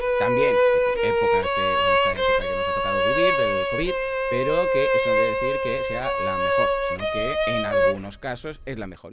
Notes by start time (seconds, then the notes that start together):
0.00 B4
0.96 A#4
1.42 C#5
2.16 C5
2.40 C#5
3.85 C5
6.02 C#5
6.99 D#5
7.71 C#5